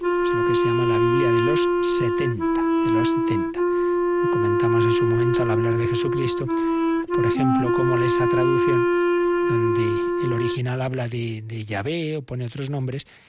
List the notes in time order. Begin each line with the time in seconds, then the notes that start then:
0.00 F4
2.36 E4
3.53 F4
6.44 E4
7.08 F4
7.34 C4
7.64 F4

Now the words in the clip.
Es lo que se llama la Biblia de los 70, de los 70. Comentamos en su momento al hablar de Jesucristo, por ejemplo, cómo esa traducción, donde el original habla de, de Yahvé o pone otros nombres,